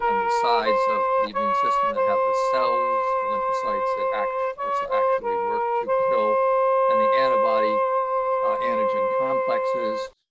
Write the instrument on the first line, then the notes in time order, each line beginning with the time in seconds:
saxophone
0.00 A#4
0.63 C5
1.32 C#5
1.94 C5
4.55 C#5
4.88 C5
5.21 A#4
5.86 C5